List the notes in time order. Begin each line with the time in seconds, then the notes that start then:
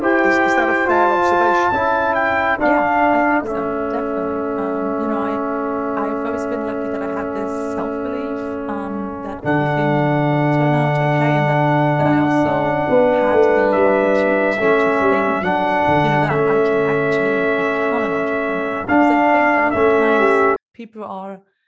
0.00 E4 G4 C5 G5
0.85 F4 A5
1.71 C#4 E4 A4
2.14 G5
2.59 D4 F5
3.42 A3 C#4 E5
9.42 D3 D4 F#5
12.01 D4
12.44 C#4
12.88 B3 B4
13.31 A3
13.72 G3 E5
14.57 A3 C#4 A4
15.00 G3
15.41 F#3 D4 F#5
15.87 D3
16.28 A3 C#4 E5
18.87 D4 F5
19.70 A3 C#4 E5
20.18 G4